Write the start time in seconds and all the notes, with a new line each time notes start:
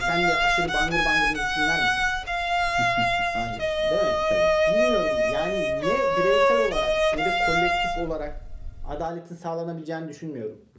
0.00 F5
0.68 F#5
0.91 G#5
1.34 F#5
2.26 F5
3.59 D#5
5.82 C#5
6.71 D#5
7.17 F5